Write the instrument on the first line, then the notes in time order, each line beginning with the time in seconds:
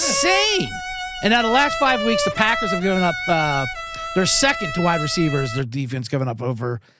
violin
0.00 C#5
0.47 F#5
1.39 E5
1.86 D5
2.35 E5
2.81 F#5
3.74 E5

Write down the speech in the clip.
insane. And now the last five weeks, the Packers have given up, uh, they're second to wide receivers. Their defense given up over